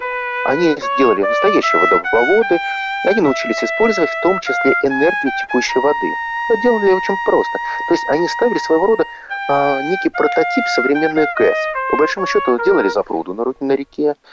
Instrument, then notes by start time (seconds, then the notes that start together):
trumpet
0.00 B4
0.80 C#5
1.22 D5
1.62 E5
2.03 F#5
2.41 G5
3.23 E5
4.45 F5
4.89 G#5
5.25 G5
5.48 G#5
5.67 A#5
9.29 G5
10.13 F5
10.93 G5
11.15 F5
11.35 D#5
11.74 C5
12.17 C#5
12.58 A#4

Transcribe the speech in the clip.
они сделали настоящие водопроводы, они научились использовать в том числе энергию текущей воды. Делали очень просто. То есть они ставили своего рода а, некий прототип современных ГЭС. По большому счету делали запруду на, на реке,